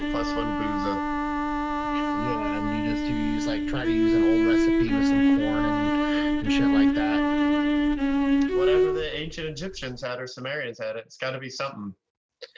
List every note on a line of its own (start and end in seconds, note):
0.00 3.84 D4
3.84 4.87 E4
4.88 5.39 C#4
5.39 6.43 D4
6.45 6.93 C#4
6.93 7.97 D4
7.97 8.49 C#4
8.49 9.00 F#4